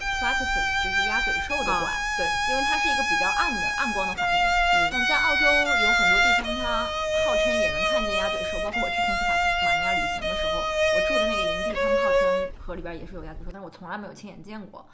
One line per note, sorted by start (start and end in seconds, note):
0.00 1.49 G5
1.49 4.15 G#5
4.17 4.91 F5
4.91 5.65 F#5
5.65 6.41 F5
6.43 8.71 D#5
8.72 10.21 F5
10.21 11.73 D#5
11.74 12.50 C#5